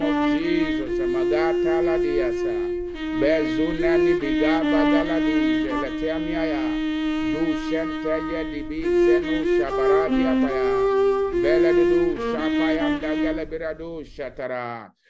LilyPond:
\new Staff \with { instrumentName = "viola" } { \time 4/4 \tempo 4 = 143 d'4 dis'4 f'2~ | f'2. dis'4~ | dis'4 f'4 dis'4 d'4 | dis'4. d'8 dis'2~ |
dis'1~ | dis'4 f'4 dis'8 f'8 g'4 | c'4 g'2 f'4~ | f'4 ais8 dis'4 d'8 dis'4 | }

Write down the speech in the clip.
of Jesus. Magatala diasa. Bezunani biga bagala duje letemiaya. Du shenteye dibi zeno shabaradia baya. Veledu shapayanda galabiradu shatara.